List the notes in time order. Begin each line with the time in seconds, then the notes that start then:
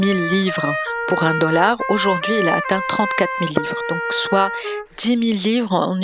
0.00 D5
0.46 D#5
0.86 A#4
1.79 C5
2.21 D5
2.64 C5
3.54 A#4
4.63 G#4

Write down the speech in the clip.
000 livres pour un dollar. Aujourd'hui, il a atteint 34 000 livres, donc soit 10 000 livres